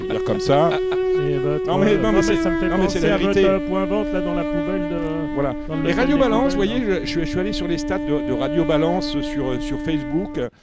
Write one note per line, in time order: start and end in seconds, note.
0.00 1.88 F#4
1.88 2.83 E4
2.87 5.70 D4
5.70 6.65 C#4
6.67 10.47 D4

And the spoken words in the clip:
le dire comme ça. Mais votre, Non, mais- euh, non, mais ça me fait non, mais c'est penser la à votre vérité. euh, point vente là dans la poubelle de. Voilà. Dans le local Radio des Balance, vous voyez, hein. je, je suis- je suis allé sur les stats de, de Radio Balance sur, euh, sur Facebook,